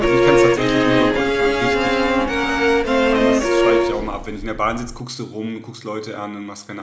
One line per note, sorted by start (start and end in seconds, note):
0.00 0.57 A#3
0.00 0.56 F4
0.00 0.56 A#4
0.00 0.56 C#5
0.56 1.13 C4
0.56 1.13 D#4
0.56 2.26 G#4
0.56 1.13 D#5
1.14 2.85 C#4
1.14 1.73 C#4
1.14 2.27 F5
1.73 2.28 C4
2.27 2.84 A#3
2.27 2.84 A#4
2.27 2.83 F#5
2.84 3.41 A3
2.84 3.42 C4
2.84 3.41 C5
2.84 3.14 F5
3.14 3.39 D#5
3.39 4.00 A#3
3.39 4.00 F4
3.39 3.99 A#4
3.39 3.96 C#5